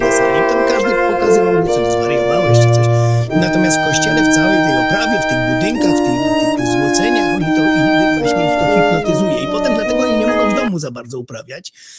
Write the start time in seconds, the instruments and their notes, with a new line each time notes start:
0.00 tuba A#3, horn E4, trumpet G4, violin C5
0.82 horn F4, trumpet F4
1.23 tuba A3
1.65 tuba A#3, trumpet A#4, violin D5
2.45 tuba A#2
3.27 tuba D#3, horn D#4, violin G5
4.09 tuba D#4
5.74 tuba D4, horn F4, violin A#5
6.16 horn D#4
6.58 horn F4, violin G#5
7.40 tuba D#4, horn D#4, violin G5
8.18 tuba A#3, horn D4
8.24 violin F5
8.66 tuba G#3
9.02 tuba F#3, horn D#4, violin D#5
9.45 horn D4
9.85 tuba B3, horn D#4
10.27 trumpet G#4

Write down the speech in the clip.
na sali. To każdy pokazywał, no co, zwariowałeś czy coś. Natomiast w kościele, w całej tej oprawie, w tych budynkach, w tych, tych, tych złoceniach, oni to właśnie ich to hipnotyzuje. I potem dlatego oni nie mogą w domu za bardzo uprawiać.